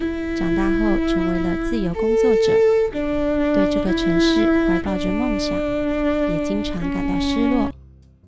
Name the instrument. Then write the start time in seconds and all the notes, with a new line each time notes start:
viola
0.00 E4
1.94 A4
2.93 D4
3.87 E4
4.84 D4
6.80 C#4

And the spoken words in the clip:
长大后成为了自由工作者，对这个城市怀抱着梦想，也经常感到失落。